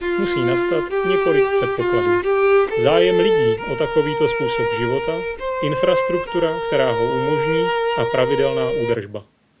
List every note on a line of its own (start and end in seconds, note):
0.00 0.90 F4
0.90 1.79 G4
1.79 2.23 F4
2.23 2.68 G4
2.69 3.57 A4
3.57 5.36 A#4
5.39 6.26 C5
6.26 8.94 A#4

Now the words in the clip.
musí nastat několik předpokladů. Zájem lidí o takovýto způsob života, infrastruktura, která ho umožní a pravidelná údržba.